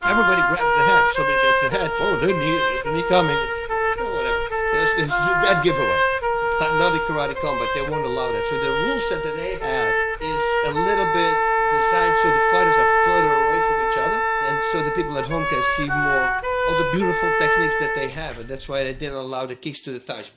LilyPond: \new Staff \with { instrumentName = "oboe" } { \time 4/4 \tempo 4 = 106 f'4 ais'4 c''4 ais'4 | c''4 ais'4. a'8 ais'4 | a'4 f'4 c''4 ais'4~ | ais'4 c''4 ais'2~ |
ais'4 a'4 ais'4 a'4~ | a'1~ | a'2. cis''4 | fis'4 b'4 a'2 | }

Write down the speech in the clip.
Everybody grabs the head. Somebody gets the head. Oh, the knee, here's the knee coming. It's yeah, whatever. You know, it's, it's that giveaway. But not in karate combat. They won't allow that. So the rule set that they have is a little bit designed so the fighters are further away from each other. And so the people at home can see more of the beautiful techniques that they have. And that's why they didn't allow the kicks to the thighs.